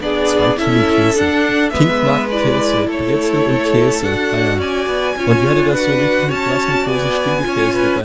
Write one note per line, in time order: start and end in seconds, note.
0.00 0.57 B3
0.00 0.56 D4
0.00 0.59 G#4
0.00 0.58 D5
0.56 1.14 C#4
0.56 1.14 E4
0.56 1.73 A4
0.56 1.15 E5
1.14 1.72 D4
1.14 1.71 D4
1.14 1.69 F#5
1.69 2.86 G#3
1.69 2.28 B3
1.69 2.86 B4
1.69 2.26 E5
2.30 4.03 E4
2.30 2.87 D5
2.86 4.01 A3
2.86 4.58 A4
2.86 4.02 C#5
4.01 4.57 D4
4.01 5.17 F#4
4.01 4.59 F#5
4.57 4.86 C#4
4.57 5.16 D5
4.57 5.74 G#5
4.86 5.15 B3
5.16 5.56 C#4
5.16 5.75 F4
5.16 5.71 C#5
5.56 6.28 D4
5.71 7.42 F#4
5.71 6.28 B4
5.71 6.30 F#5
6.28 6.87 C#4
6.28 6.83 C#5
6.28 6.87 A5
6.83 7.44 B3
6.83 7.40 D5
6.83 8.01 G#5
7.42 8.01 C#4
7.42 7.99 F4
7.42 7.73 C#5
7.73 8.01 B4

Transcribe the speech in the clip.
Zwei Kilo Käse. Pinkmark Käse, Brezeln und Käse. Ah ja. Und die hatte da so einen richtigen krassen, großen Stinkekäse dabei.